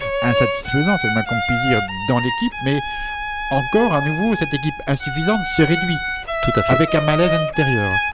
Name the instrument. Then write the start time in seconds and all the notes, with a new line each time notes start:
violin
0.00 C#5
0.64 F#5
1.26 F5
1.88 A#5
2.51 G#5
4.99 F#5
6.27 E5
6.88 D#5
7.53 G#5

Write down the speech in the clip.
insatisfaisant, c'est le moins qu'on puisse dire, dans l'équipe, mais encore à nouveau, cette équipe insuffisante se réduit Tout à fait. avec un malaise intérieur.